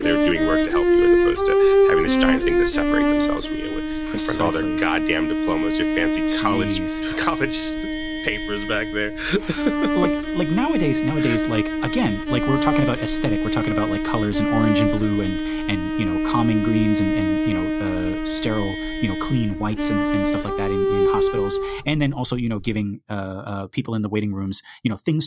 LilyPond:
\new Staff \with { instrumentName = "viola" } { \time 4/4 \tempo 4 = 88 d'8 dis'8 f'4 g'4 c'8 f'8 | d'4 dis'2.~ | dis'1~ | dis'2 d'4 dis'4~ |
dis'2 d'4 dis'4~ | dis'4 d'4 dis'2~ | dis'1~ | dis'4 d'4 g'2 | }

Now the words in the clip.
they're doing work to help you, as opposed to having this giant thing to separate themselves from you in front of all their goddamn diplomas, your fancy college Jeez. college papers back there. like like nowadays nowadays like again like we're talking about aesthetic we're talking about like colors and orange and blue and and you know calming greens and and you know uh, sterile you know clean whites and, and stuff like that in in hospitals and then also you know giving uh, uh, people in the waiting rooms you know things